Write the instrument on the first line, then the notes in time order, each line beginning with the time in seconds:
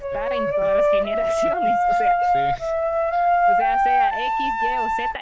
flute
0.00 C#5
0.51 D5
1.03 E5
1.54 F5
2.59 E5
3.10 F5
3.60 G5
4.10 A5